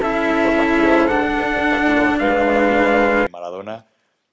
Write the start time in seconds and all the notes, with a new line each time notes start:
0.00 C#4 E4 A4 E5
1.07 D4 F#5
2.18 G#3 B4 F5